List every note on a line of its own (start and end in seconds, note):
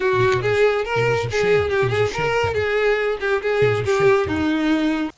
0.00 0.42 F#4
0.42 0.84 G#4
0.84 1.27 A#4
1.31 1.70 G#4
1.70 1.89 G4
1.89 2.10 G#4
2.13 2.54 A#4
2.54 3.18 G#4
3.20 3.41 G4
3.42 3.84 G#4
3.85 4.27 G4
4.27 5.10 D#4